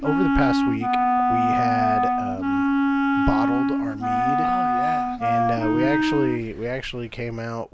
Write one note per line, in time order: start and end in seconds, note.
0.00 0.78 C#4
0.78 2.37 B3
2.37 3.97 C#4
3.98 5.18 B3
5.18 5.57 A#3
5.57 6.37 D#4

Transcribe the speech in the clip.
over the past week, we had um, bottled our mead, Oh yeah. and uh, we actually we actually came out